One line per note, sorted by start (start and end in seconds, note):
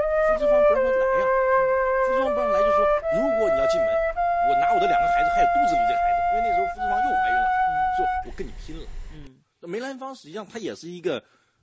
0.00 0.38 D#5
0.39 0.74 D5
0.74 2.24 C5
2.25 3.00 D5
3.01 4.14 E5
4.15 6.75 F5
6.75 8.25 F#5